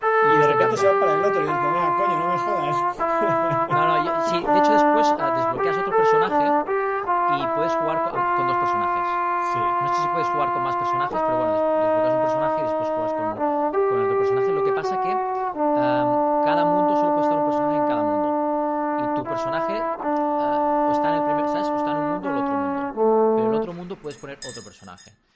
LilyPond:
\new Staff \with { instrumentName = "trombone" } { \time 4/4 \tempo 4 = 81 a'4 g'4 f'2 | e'4 f'8 e'8 d'4 e'8 g'8 | a'8 d'8 g'8 f'8 e'4 f'4~ | f'2. dis'4~ |
dis'2 d'8 g'4. | fis'4 d'2.~ | d'2 e'4 d'4~ | d'2 cis'4 a4 | }